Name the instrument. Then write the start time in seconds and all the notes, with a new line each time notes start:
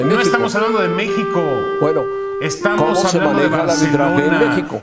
clarinet
0.00 G4
0.53 A4
1.04 G4
2.58 F4
3.13 D#4
3.65 D4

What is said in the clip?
En no México. estamos hablando de México. Bueno, Estamos ¿cómo se hablando de maneja el arbitraje en Barcelona, México?